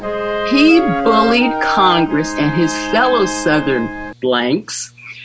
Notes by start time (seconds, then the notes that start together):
0.00 G#3 G#4 C5 D#5
0.69 C#4 C#5 F5
1.03 C5
1.35 D#4 A#4 G5
2.06 G#3 C5 G#5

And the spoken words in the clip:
he bullied Congress and his fellow Southern blanks